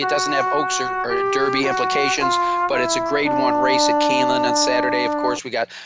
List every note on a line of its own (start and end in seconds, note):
0.01 1.09 F#4
1.09 1.63 G4
1.63 2.17 F#4
2.20 2.71 F4
2.71 3.23 E4
3.23 5.39 D4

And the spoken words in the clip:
It doesn't have Oaks or, or Derby implications, but it's a Grade One race at Keeneland on Saturday. Of course, we got